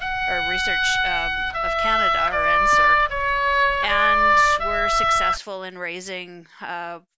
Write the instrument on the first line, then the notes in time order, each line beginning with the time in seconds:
oboe
0.00 F#5
1.54 E5
2.31 D5
3.09 C#5
3.87 D5
4.59 E5